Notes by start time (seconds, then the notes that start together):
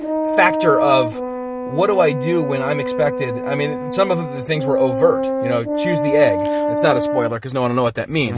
0.00 D#4
1.12 B3
4.52 C4
5.63 D4